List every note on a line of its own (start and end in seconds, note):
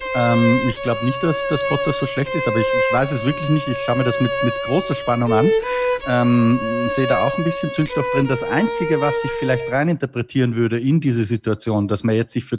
0.00 0.73 C5
0.75 2.25 C#5
2.25 3.00 C5
3.00 5.25 C#5
5.26 5.62 A4
5.62 5.99 B4
6.00 7.88 C#5
7.89 8.24 B4
8.24 9.74 A#4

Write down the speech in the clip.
Ähm, ich glaube nicht, dass das Bottas so schlecht ist, aber ich, ich weiß es wirklich nicht. Ich schaue mir das mit, mit großer Spannung an. Ähm, sehe da auch ein bisschen Zündstoff drin. Das Einzige, was ich vielleicht reininterpretieren würde in diese Situation, dass man jetzt sich für